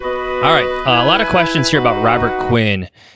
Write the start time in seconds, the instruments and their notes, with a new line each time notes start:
0.00 bassoon B3, clarinet F#4, oboe B4, flute D#5
0.86 clarinet E4, bassoon E4, flute G#5
1.70 bassoon D#4, clarinet F#4, flute F#5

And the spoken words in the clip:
all right, uh, a lot of questions here about Robert Quinn